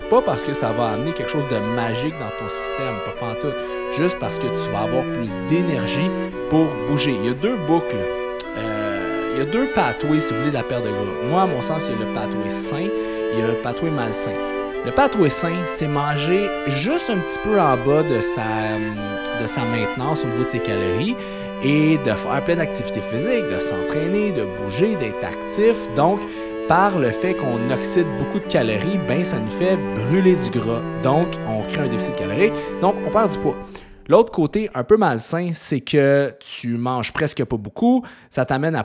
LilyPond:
<<
  \new Staff \with { instrumentName = "violin" } { \time 4/4 \tempo 4 = 57 d''2 e''4 d''8 cis''8 | d''4 cis''4 b'4 d''4 | e''4 fis''8 e''8 d''2 | cis''4 d''4 e''4 f''4 |
g''4 a''4 g''8 f''8 e''4 | d''1~ | d''4 cis''2 d''4 | b'4 cis''4 d''4 b'4 | }
  \new Staff \with { instrumentName = "violin" } { \time 4/4 a'4 b'4 cis''4 b'4~ | b'4 ais'4 fis'4 b'4~ | b'8 a'4. b'2 | a'4 g'4. c''8 d''4 |
c''2 d''8 b'8 g'8 a'8 | b'2 a'4 b'4~ | b'4 a'2. | g'2 a'4. g'8 | }
  \new Staff \with { instrumentName = "viola" } { \time 4/4 fis'2 g'4 fis'4 | g'8 e'8 cis'8 d'16 e'16 d'4 fis'4 | e'4 d'8 e'8 fis'4 e'4~ | e'4 d'4 a'2 |
g'4 f'8 e'8 d'4 e'8 f'8 | g'2 fis'2 | e'2. d'4~ | d'4 e'4 d'2 | }
  \new Staff \with { instrumentName = "cello" } { \time 4/4 d'4 b4 ais4 b4 | e4 fis4 b,4 b4 | cis'4 d'8 cis'8 b8 a8 g4 | a4 b4 c'4 d'4 |
e'4 f'4 b4 c'4 | g2 d'4 b4 | gis4 a4 g4 fis4 | g8 fis8 e4 fis8 d8 g4 | }
>>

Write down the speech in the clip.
Pas parce que ça va amener quelque chose de magique dans ton système, pas en tout. Juste parce que tu vas avoir plus d'énergie pour bouger. Il y a deux boucles. Euh, il y a deux pathways, si vous voulez, de la perte de gras. Moi, à mon sens, il y a le pathway sain et il y a le pathway malsain. Le pathway sain, c'est manger juste un petit peu en bas de sa, hum, de sa maintenance au niveau de ses calories et de faire plein d'activités physiques, de s'entraîner, de bouger, d'être actif. Donc, par le fait qu'on oxyde beaucoup de calories, ben, ça nous fait brûler du gras. Donc, on crée un déficit calorique. Donc, on perd du poids. L'autre côté, un peu malsain, c'est que tu manges presque pas beaucoup, ça t'amène à